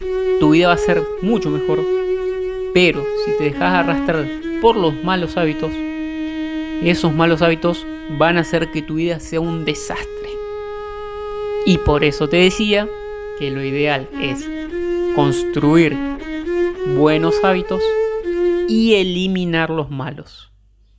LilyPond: \new Staff \with { instrumentName = "viola" } { \time 4/4 \tempo 4 = 102 fis'4 gis'4 fis'2~ | fis'4 gis'4 cis'4 dis'8 e'8 | dis'1~ | dis'1 |
gis'1~ | gis'1 | cis'8 dis'8 f'4. dis'8 cis'8 dis'8 | f'8 fis'8 gis'4 a'4 f'4 | }